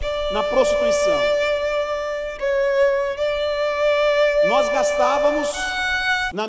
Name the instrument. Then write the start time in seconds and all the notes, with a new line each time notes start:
violin
0.01 D5
2.39 C#5
3.17 D5
5.53 F#5